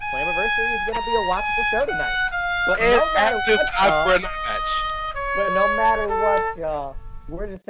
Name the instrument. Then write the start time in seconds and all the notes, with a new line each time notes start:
oboe
0.00 G#5
0.92 A#5
1.36 G#5
1.87 F#5
2.31 F5
2.80 D#5
3.26 F#5
3.72 F5
4.22 D#5
5.14 C#5
6.08 A4